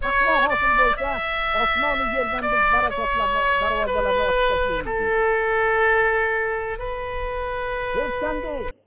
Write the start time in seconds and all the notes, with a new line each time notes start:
0.01 C#5
0.49 D5
0.96 E5
2.41 D5
2.89 C#5
3.86 B4
4.85 A4
6.78 B4